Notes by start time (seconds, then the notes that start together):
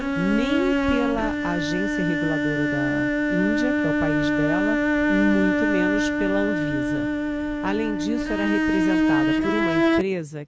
0.00 C#4
1.20 D4
8.26 D#4
9.42 E4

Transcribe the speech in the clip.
nem pela agência reguladora da Índia, que é o país dela, muito menos pela Anvisa. Além disso, era representada por uma empresa